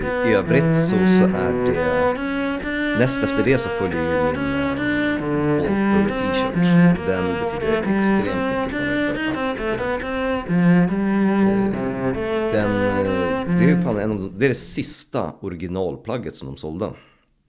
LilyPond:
\new Staff \with { instrumentName = "cello" } { \time 4/4 \tempo 4 = 138 b4 e4 fis4 b,4 | b4 cis'4 d'4 cis'4 | ais4 b4 cis'4 d'4 | d4 g4 c'4 f4 |
ais4. a8 g4 c'4 | d'4 dis'8 c'8 a8 b8 c'4 | f4 g2 c4 | a4 b4 c'4 f4 | }